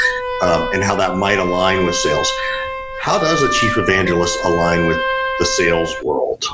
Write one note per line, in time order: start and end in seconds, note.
0.00 1.00 B4
1.04 3.04 C5
3.05 4.05 D5
4.05 6.03 C5